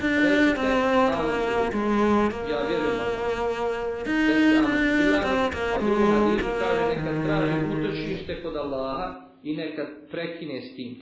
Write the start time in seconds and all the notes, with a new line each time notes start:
0.00 D4
0.56 C4
1.13 A#3
1.72 G#3
2.31 A#3
4.06 D#4
4.64 D4
5.23 C4
5.52 A#3
5.79 G#3
6.41 A#3
6.95 D#3